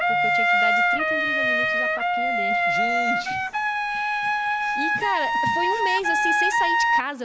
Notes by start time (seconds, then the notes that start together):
0.00 F5
0.98 D#5
1.99 F5
3.25 F#5
3.52 G#5
5.00 A#5
6.03 G#5
6.51 A#5